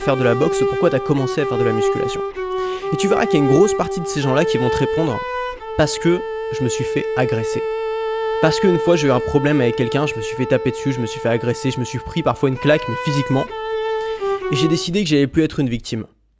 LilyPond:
\new Staff \with { instrumentName = "violin" } { \time 4/4 \tempo 4 = 129 g'2~ g'8 fis'8 g'4~ | g'4 fis'4 g'2~ | g'4 a'2 b'4 | a'1~ |
a'1~ | a'1~ | a'2. b'4~ | b'4 a'4. g'8 fis'4 | }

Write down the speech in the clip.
faire de la boxe, pourquoi t'as commencé à faire de la musculation. Et tu verras qu'il y a une grosse partie de ces gens-là qui vont te répondre parce que je me suis fait agresser Parce qu'une fois, j'ai eu un problème avec quelqu'un, je me suis fait taper dessus, je me suis fait agresser, je me suis pris parfois une claque, mais physiquement. Et j'ai décidé que j'allais plus être une victime.